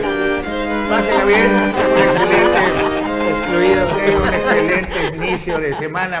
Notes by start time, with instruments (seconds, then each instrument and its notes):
0.00 cello A#3, viola D4, violin G4 G5
0.42 cello G#3, viola D#4, violin F5
0.49 violin C5
0.68 violin B4
0.86 viola D4, violin C5
1.10 viola C4
1.27 cello G3, violin B4 G5
1.35 viola D4
1.73 cello C4, viola D#4, violin G4 C5
2.17 cello B3, viola F4, violin G#4 D5
2.59 cello C4, viola D#4, violin G4 D#5
2.80 cello A#3
3.02 cello G#3, violin C5 F5
3.45 cello A#3, viola D4, violin A#4
3.90 cello D#3, viola G4, violin D#5
4.31 cello G#3, viola G#4, violin C5